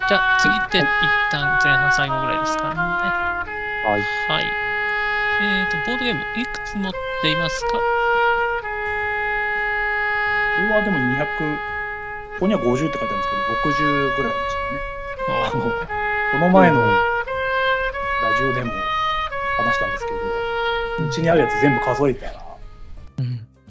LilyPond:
\new Staff \with { instrumentName = "oboe" } { \time 4/4 \tempo 4 = 87 fis'4 gis'4 fis'4 dis'4 | f'4 gis'2.~ | gis'2 c''4 ais'4~ | ais'8 gis'2.~ gis'8~ |
gis'2 cis''2~ | cis''2 c''8 ais'8 gis'4 | ais'4 c''4 cis''4 dis''4 | cis''4 ais'2 gis'4 | }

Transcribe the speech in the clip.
じゃあ、次ってはい一旦前半最後ぐらいですかね。はい。はい。えっ、と、ボードゲームいくつ持っていますか？こ れはでも200、こ こには50って書いてあるんですけど、60ぐらいでしたかね。おあのこの前のうんうんラジオでも話したんですけど、うちにあるやつ全部数えたら、うん。